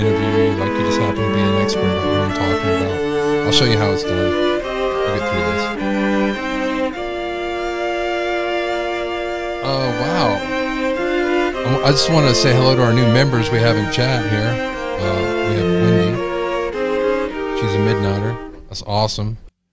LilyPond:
<<
  \new Staff \with { instrumentName = "violin" } { \time 4/4 \tempo 4 = 104 a'4 b'4 cis''4 d''4 | e''4 fis''2 d''4 | dis''4 f''4 g''2 | f''1~ |
f''4 g''2 f''4 | dis''2 d''4 g''4~ | g''2 f''4 dis''4 | cis''4 c''4 ais'2 | }
  \new Staff \with { instrumentName = "violin" } { \time 4/4 e'2. fis'4 | a'2.~ a'8 b'8 | c''2 b'4 c''4 | d''1~ |
d''2 c''4. b'8 | c''2 ais'2~ | ais'4 c''2 a'4 | ais'4 gis'4 g'2 | }
  \new Staff \with { instrumentName = "viola" } { \time 4/4 cis'4 b4 a4. d'8~ | d'8 cis'8 d'2 f'4 | g'4 gis'4 d'4 dis'4 | f'1~ |
f'4 d'4 dis'4 f'4 | g'4 f'2 dis'4~ | dis'2 f'2~ | f'4 dis'2. | }
  \new Staff \with { instrumentName = "cello" } { \time 4/4 a4 gis4 g4 fis8 d8 | a4 d2 d'4 | c'8 ais8 gis4 g4 c'4 | ais1~ |
ais4 b4 c'4 d'4 | c'8 ais8 a4 ais4 dis4 | dis'8 d'8 c'8 ais8 a4 f4 | ais4 c'8 cis'8 dis'2 | }
>>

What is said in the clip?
interview you like you just happen to be an expert about what I'm talking about. I'll show you how it's done. We'll get through this. Uh, wow. I, just want to say hello to our new members we have in chat here. Uh, we have Wendy. She's a midnighter. That's awesome.